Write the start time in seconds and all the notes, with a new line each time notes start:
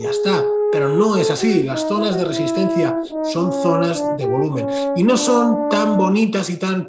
0.00 G#4
1.13 A4
1.38 F#4
1.71 D#4
1.95 E4
2.11 F#4
2.24 E4
3.09 D#4
3.35 C#4
3.93 D4
4.19 G4
4.48 C#4
5.05 D4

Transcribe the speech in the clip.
ya está. Pero no es así. Las zonas de resistencia son zonas de volumen y no son tan bonitas y tan